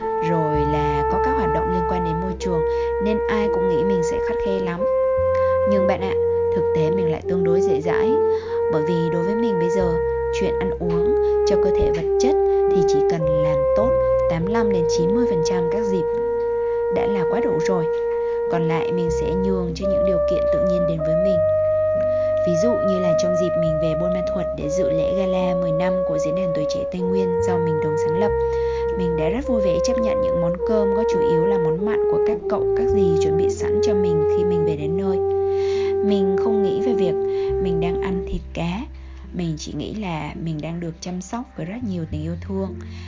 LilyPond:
\new Staff \with { instrumentName = "horn" } { \time 4/4 \tempo 4 = 50 a'2 ais'2 | c''4 ais'4 g'8 a'8 ais'4~ | ais'4 gis'4 g'4 c''4 | ais'1~ |
ais'8 d''4 dis''2~ dis''8~ | dis''8 cis''2 ais'4.~ | ais'8 c''4 ais'4 gis'8 g'4 | gis'4 g'2. | }